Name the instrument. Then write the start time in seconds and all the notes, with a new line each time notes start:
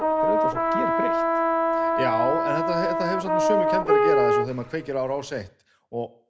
trombone
0.00 D#4
0.54 E4
3.25 D#4
3.87 G#4